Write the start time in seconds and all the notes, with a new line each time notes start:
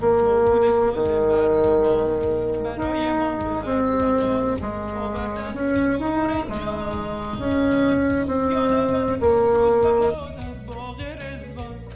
0.00 A#3
0.94 D#3
2.76 D#4
3.65 C4
4.61 G#3
5.53 C#4
5.99 D#4
6.49 G#3
7.38 C#4
8.27 C4
9.20 A#3